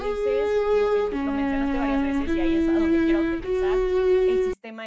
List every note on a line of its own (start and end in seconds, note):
0.00 1.12 G#4
1.12 2.25 C#4
2.27 3.40 E4
3.43 4.53 F#4